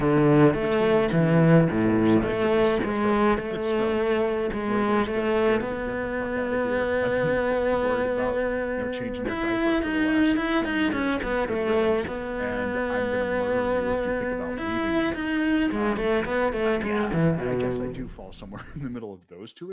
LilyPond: \new Staff \with { instrumentName = "cello" } { \time 4/4 \tempo 4 = 107 d4 a4 e4 a,4 | a4 gis4 a2 | gis4 a4 b2~ | b1~ |
b8 e'4 dis'4 e'8 dis'8 cis'8 | b8 a4 b2~ b8~ | b2 e'4 dis'4 | gis8 a8 b8 a8 gis8 e8 b,4 | }